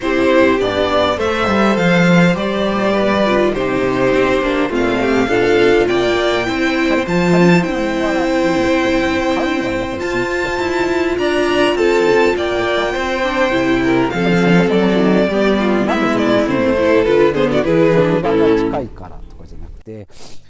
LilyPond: <<
  \new Staff \with { instrumentName = "violin" } { \time 4/4 \tempo 4 = 102 c''4 d''4 e''4 f''4 | d''2 c''2 | f''2 g''2 | a''4 g''2.~ |
g''4 a''2 ais''4 | a''4 g''2. | f''4 d''2 e''8 d''8 | c''4 b'8 c''16 d''16 b'4 a'4 | }
  \new Staff \with { instrumentName = "violin" } { \time 4/4 g'2 c''2~ | c''4 b'4 g'2 | f'8 g'8 a'4 d''4 c''4~ | c''1~ |
c''2. d''4 | a'4 d''4 c''4. ais'8 | a'2 g'8 f'8 e'4~ | e'8 a'4 gis'16 fis'16 gis'4 e'4 | }
  \new Staff \with { instrumentName = "viola" } { \time 4/4 e'4 d'4 a'2 | g'4. f'8 dis'4. d'8 | c'4 f'2 e'4 | f'4 e'2.~ |
e'4 f'2.~ | f'2~ f'8 d'8 e'4 | c'2 b2 | c'8 e'8 f'8 b8 e'8 d'8 cis'4 | }
  \new Staff \with { instrumentName = "cello" } { \time 4/4 c'4 b4 a8 g8 f4 | g2 c4 c'8 ais8 | a4 d'4 ais4 c'4 | f4 c'2.~ |
c'4 f'4 e'4 d'4 | c'4 ais4 c'4 c4 | f4 fis4 g4 gis4 | a4 d4 e4 a,4 | }
>>